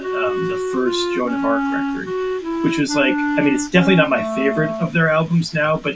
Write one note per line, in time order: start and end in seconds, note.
0.00 0.81 F#4
0.81 1.22 F4
1.22 2.02 C#4
2.02 2.41 F#4
2.41 2.82 E4
2.86 3.69 D4
3.70 4.09 C#4
4.09 4.91 A3